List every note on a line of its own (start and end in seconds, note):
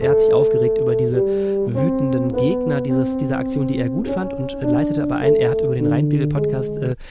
0.00 1.12 A3
1.12 1.69 G3
1.73 2.31 C4
2.33 2.88 B3
2.88 4.04 C4
4.06 4.62 C#4
4.62 5.20 D4
5.21 5.78 A3
5.78 6.35 D3
6.35 6.92 G#3